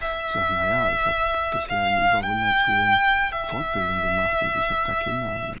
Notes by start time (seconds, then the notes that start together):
0.01 E5
1.69 F5
2.22 G5
3.31 E5